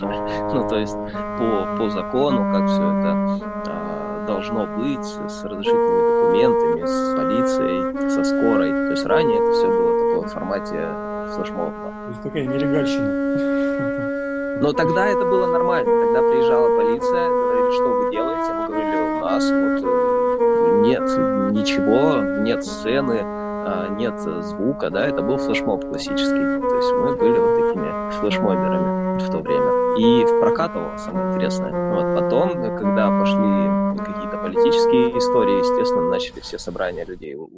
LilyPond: \new Staff \with { instrumentName = "bassoon" } { \time 4/4 \tempo 4 = 53 gis,4 gis4 g4 gis4~ | gis4 ais4 c'4 cis'4 | ais4 gis2 cis'4~ | cis'4 b4 ais4 b4 |
e'8 dis'8 cis'8 b8 ais8 c'8 cis'4 | gis2 cis4 cis'8 b8 | ais8 gis8 fis4 b8 ais8 gis8 fis8 | f4 g4 gis8 ais8 b4 | }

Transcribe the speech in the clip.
ну, то есть по, по закону, как все это э, должно быть, с разрешительными документами, с полицией, со скорой. То есть ранее это все было такое в формате флешмоба. То есть такая нелегальщина. Но тогда это было нормально. Тогда приезжала полиция, говорили, что вы делаете? Мы говорили, у нас вот э, нет ничего, нет сцены, нет звука, да, это был флешмоб классический. То есть мы были вот такими флешмоберами в то время. И прокатывало, самое интересное. Вот. Потом, когда пошли какие-то политические истории, естественно, начали все собрания людей